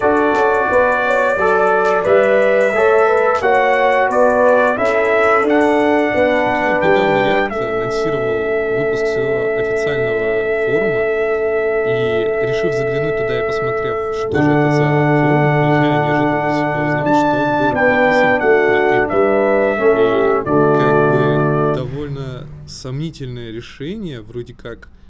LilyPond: <<
  \new Staff \with { instrumentName = "trumpet" } { \time 4/4 \tempo 4 = 88 d''2. e''4~ | e''4 fis''4 d''4 e''4 | fis''2 g''4 e''4~ | e''1~ |
e''1~ | e''4 fis''2.~ | fis''4 a''4 g''4 fis''4 | e''2 d''2 | }
  \new Staff \with { instrumentName = "horn" } { \time 4/4 a'4 b'8 cis''8 d''2 | cis''8 b'8 cis''4 b'4 a'4~ | a'4 b'2 a'4~ | a'1~ |
a'1~ | a'1~ | a'2 b'4 fis'4 | b'4 a'8 g'8 fis'2 | }
  \new Staff \with { instrumentName = "trombone" } { \time 4/4 fis'2 a'4 b'4 | a'4 fis'2 e'4 | d'2. cis'4~ | cis'1~ |
cis'1~ | cis'4 d'2.~ | d'1~ | d'4 cis'4 a2 | }
  \new Staff \with { instrumentName = "tuba" } { \time 4/4 d'8 cis'8 b4 fis4 g4 | a4 ais4 b4 cis'4 | d'4 b4 g4 a4~ | a1~ |
a1~ | a4 d2.~ | d4 d'4 b4 a4 | g4 a4 d2 | }
>>